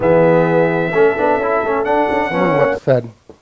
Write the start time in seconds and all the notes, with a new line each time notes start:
0.00 E3 B3 G#4 E5
0.92 A3 C#4 A4
1.17 B3 D4
1.37 C#4 E4
1.62 A3 C#4
1.84 D4 F#5
2.10 C#4
2.30 B3 C#4 C#5
2.55 A#3